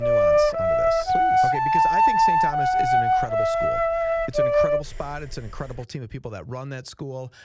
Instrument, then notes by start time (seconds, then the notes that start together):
flute
0.00 D5
0.52 E5
1.04 F#5
1.53 A5
2.50 F#5
3.28 E5
4.33 D5